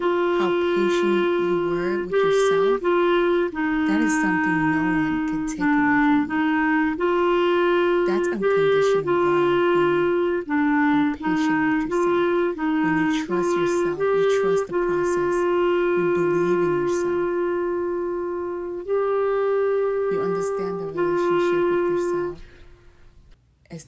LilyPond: \new Staff \with { instrumentName = "clarinet" } { \time 4/4 \tempo 4 = 86 f'2. g'4 | f'4 dis'2. | d'4 dis'4 f'2 | g'4 f'2 d'4 |
dis'4 f'4 dis'4 f'4 | g'4 f'2.~ | f'2. g'4~ | g'2 f'2 | }